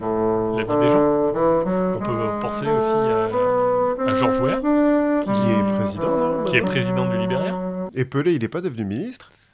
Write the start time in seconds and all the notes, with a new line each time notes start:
0.00 A2
0.67 D3
1.33 E3
1.64 F#3
1.99 G#3
2.63 A3
3.30 B3
3.97 C4
4.62 D4
5.25 G3
5.96 E3
6.61 F#3